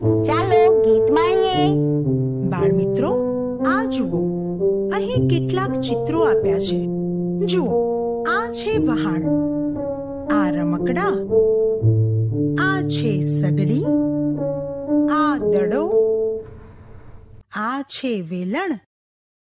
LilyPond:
\new Staff \with { instrumentName = "tuba" } { \time 4/4 \tempo 4 = 117 a,4 a2 d4 | c4 g4 b4 c'4 | f4 g4 c4 c'8 ais8 | a8 g8 f2 ais4~ |
ais4 dis4 d'4 cis'4 | d'4 f8 g8 a4 a,4 | d2. d'4 | cis'4 d'4 gis4 a4 | }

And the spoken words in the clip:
ચાલો ગીત માણીએ. બાળમિત્રો, આ જુઓ. અહીં કેટલાક ચિત્રો આપ્યા છે. જુઓ, આ છે વહાણ. આ રમકડા. આ છે સગડી. આ દડો. આ છે વેલણ.